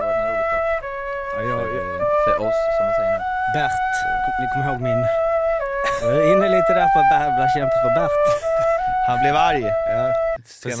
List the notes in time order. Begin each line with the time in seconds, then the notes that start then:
0.00 E5
0.81 C#5
1.99 D5
2.41 E5
3.17 F#5
4.80 E5
5.59 C#5
6.00 D5
6.39 E5
6.79 G5
7.18 F#5
7.59 E5
7.98 D5
8.41 E5
8.77 F#5
9.61 E5